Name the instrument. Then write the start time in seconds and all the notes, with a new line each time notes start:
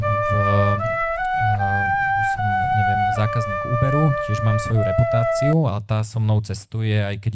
flute
0.01 D5
0.79 E5
1.17 F#5
1.58 G5
2.36 F#5
3.15 D5
4.74 E5